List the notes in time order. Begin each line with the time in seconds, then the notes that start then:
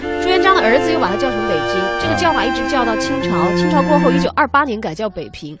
0.00 D4 F4 A4 F5
0.52 C4
1.04 A#3 D5 G5
2.12 C4 E4 C5
3.19 F3 F4 A5
3.73 E4